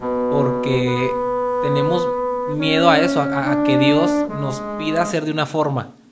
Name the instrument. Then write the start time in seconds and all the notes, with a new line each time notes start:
bassoon
0.00 B2
0.85 B3
2.58 C#4
3.43 D4
4.27 G#3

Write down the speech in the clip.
porque tenemos miedo a eso, a, que Dios nos pida ser de una forma